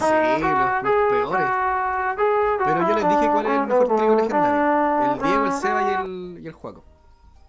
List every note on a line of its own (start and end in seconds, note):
0.00 0.41 D#4
0.42 0.84 F#4
0.84 1.27 G#4
1.32 2.17 F#4
2.17 2.59 G#4
2.59 2.79 F#4
2.79 3.01 E4
3.01 3.44 D4
3.46 3.67 C#4
3.67 3.87 B3
3.87 4.30 A3
4.31 5.17 D4
5.20 5.62 C#4
5.62 6.05 F#4